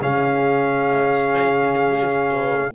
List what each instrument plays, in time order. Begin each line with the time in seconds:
0.00 tuba C#3, trombone C#4, horn G#4, trumpet F5